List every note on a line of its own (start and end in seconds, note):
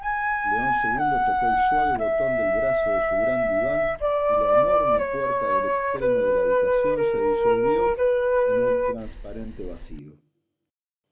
0.00 0.98 G#5
0.98 1.98 F#5
1.98 3.98 E5
4.00 4.99 D5
4.99 5.99 C#5
6.00 6.96 B4
6.96 7.96 A#4
7.96 8.96 B4